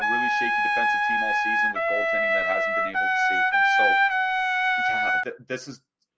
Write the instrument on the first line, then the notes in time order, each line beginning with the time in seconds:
trumpet
0.00 G#5
1.74 E5
2.93 F#5
3.51 G5
4.10 F#5